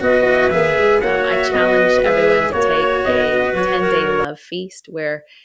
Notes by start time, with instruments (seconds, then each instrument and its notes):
0.00 tuba B3, cello F#4, clarinet B4, trumpet D#5
0.50 tuba A#3, cello G#4, trumpet E5
0.78 tuba G#3
1.00 tuba A#3, cello F#4, clarinet C#5, trumpet F#5
1.29 trumpet E5
1.51 tuba B3, clarinet B4, trumpet D#5
2.02 tuba G#3, cello G#4, trumpet E5
2.50 tuba A#3, cello F#4, clarinet C#5, trumpet C#5
3.04 tuba B3, trumpet D#5
3.30 clarinet B4
3.53 tuba F#3, trumpet C#5
3.78 clarinet A#4